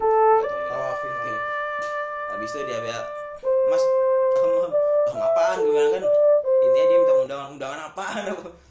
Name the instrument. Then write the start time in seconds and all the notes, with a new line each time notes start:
horn
0.00 A4
0.42 D5
3.43 C5
4.71 D5
5.14 E5
5.56 A4
6.01 D5
6.44 C5